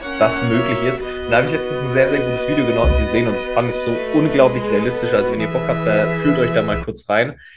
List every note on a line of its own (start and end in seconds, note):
0.00 0.98 A#3
0.00 0.52 C#4
0.00 0.98 C#5
0.00 0.50 F#5
0.52 4.41 F#4
0.52 1.00 E5
1.00 3.92 B3
1.00 6.84 B4
1.00 5.38 D#5
3.92 4.39 A3
4.39 4.87 G#3
4.39 4.90 G#4
4.87 5.36 B3
4.87 5.14 A4
5.14 5.38 F#4
5.36 6.83 E3
5.36 6.84 G#4
5.36 6.84 E5